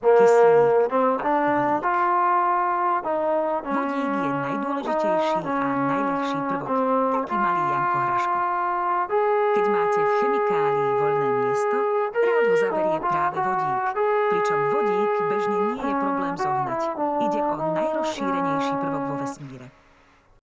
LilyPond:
\new Staff \with { instrumentName = "trombone" } { \time 4/4 \tempo 4 = 99 ais4. c'8 d'4 f'4~ | f'4 dis'4 cis'2 | dis'4 cis'2 c'4 | f'2. gis'4~ |
gis'1 | ais'4 dis'8 f'8 fis'4 gis'4~ | gis'2 cis'4 fis'8 e'8 | d'4 dis'4 cis'2 | }